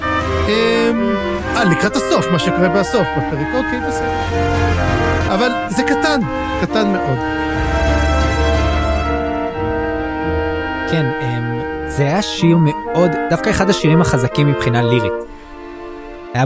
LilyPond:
<<
  \new Staff \with { instrumentName = "flute" } { \time 4/4 \tempo 4 = 126 dis''4 d''2 c''4 | dis''4 f''4 g''4 gis''4 | g''4 f''4 dis''4 f''4 | g''4 gis''4 f''4 g''4~ |
g''2 f''2 | g''1~ | g''4. gis''8 ais''4 f''4 | dis''2. d''4 | }
  \new Staff \with { instrumentName = "oboe" } { \time 4/4 d''8 c''4. b'4 g'4 | c''4. ais'4. gis'4 | ais'4. gis'8 g'4 c''4 | ais'4 c''4 ais'2~ |
ais'4 c''2 ais'4~ | ais'1~ | ais'2. gis'4 | g'8 a'8 ais'4 c''4 ais'4 | }
  \new Staff \with { instrumentName = "clarinet" } { \time 4/4 dis'8 g'8 gis'8 d'8 g'8 f'8 dis'4 | g'4 f'4 dis'8 d'8 dis'4~ | dis'4 d'4 dis'2 | d'4 dis'4 f'4 dis'4~ |
dis'2. d'4 | dis'1~ | dis'2. d'4 | dis'8 f'8 g'4 f'2 | }
  \new Staff \with { instrumentName = "bassoon" } { \time 4/4 c'4 f4 g4 c4 | c'4 d'4 dis'2 | dis4 ais4 c'8 ais8 gis4 | ais4 c'4 d'4 dis'4~ |
dis'8 d'8 c'8 ais8 gis4 ais4 | dis1~ | dis4 dis'4 g8 gis8 ais4 | c'4 ais4 a4 ais4 | }
>>